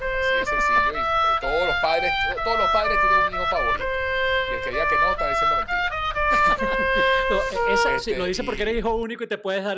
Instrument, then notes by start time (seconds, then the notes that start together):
oboe
0.00 C5
0.45 D5
0.93 E5
1.41 F5
1.87 G5
2.36 E5
2.83 D5
3.31 E5
3.54 D5
3.79 C5
4.72 D5
5.17 E5
5.67 F5
5.90 D#5
6.14 D5
6.58 C5
7.54 A#4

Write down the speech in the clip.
así es sencillo, y eh, todos los padres, todos los padres tienen un hijo favorito. Y el que diga que no está diciendo mentira. no, e, esa, sí, lo dice este, porque eres hijo único y te puedes dar